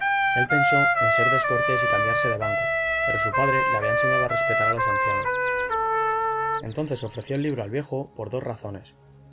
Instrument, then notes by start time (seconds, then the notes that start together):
trumpet
0.00 G5
0.49 F5
0.95 E5
1.43 D5
2.40 E5
3.32 C5
3.81 D5
4.29 E5
4.77 C5
5.24 B4
5.69 A4